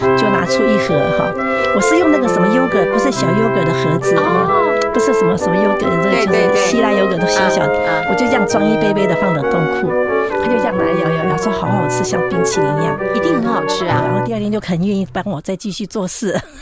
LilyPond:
<<
  \new Staff \with { instrumentName = "trumpet" } { \time 4/4 \tempo 4 = 134 c''4 e''4 g''4 e''4 | f''8 e''8 d''2 c''4~ | c''4 d''4 e''4 c''4 | d''4 e''4 d''4 dis''4 |
g''4 f''2 g''4 | e''4 fis''4 d''4 b'4 | cis''2 b'4 d''8 cis''8 | b'8 cis''8 d''4 cis''4 b'4 | }
  \new Staff \with { instrumentName = "horn" } { \time 4/4 g'4 c''4 d''4 c''4~ | c''2 b'4 g'4~ | g'4 b'8 a'8 b'4 a'4 | g'1 |
c''2 ais'2 | b'4 fis'2 b'4~ | b'4 ais'4 fis'2 | g'8 a'8 b'4 ais'4 fis'4 | }
  \new Staff \with { instrumentName = "trombone" } { \time 4/4 e'4 g'2. | f'8 g'8 a'4 g'8 f'8 e'4~ | e'4 g'8 f'8 e'2 | d'4 c'4 b4 c'4 |
dis'2 d'4 dis'4~ | dis'4 cis'4 b8 cis'8 d'4 | g'4 fis'8 e'8 d'4 b8 cis'8 | d'4 g'4 cis'8 d'16 e'16 d'4 | }
  \new Staff \with { instrumentName = "tuba" } { \time 4/4 c4 c'4 b4 c'8 b8 | a8 g8 f4 g4 c4~ | c4 g4 gis4 a4 | b4 c'4 g4 c'8 ais8 |
gis8 g8 gis4 ais8 gis8 dis4 | gis4 ais4 b8 a8 g8 fis8 | e4 fis4 b,4 b8 a8 | g4 fis8 e8 fis4 b,4 | }
>>